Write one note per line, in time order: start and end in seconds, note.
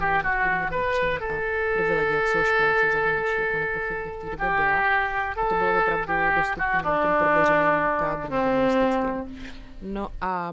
0.00 0.23 G4
0.23 0.71 F#4
0.71 1.20 B4
1.20 4.37 A4
4.38 5.35 G4
5.35 6.07 A4
6.07 6.55 G4
6.58 6.82 F#4
6.83 8.29 D4
8.29 9.27 C4